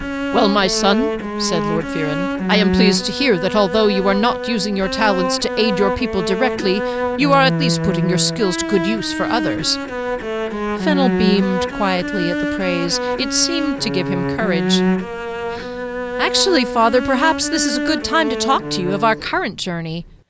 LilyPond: \new Staff \with { instrumentName = "cello" } { \time 4/4 \tempo 4 = 100 cis'4 a4 gis4 cis'4 | fis4 b2. | c'4 b4 a4 b4 | e2 e'4 dis'4 |
cis'8 b8 a8 gis8 fis4 b8 cis'8 | d'4 cis'8 b8 cis'4 cis4 | fis4 ais4 b2 | cis'4 d'4 a4 d4 | }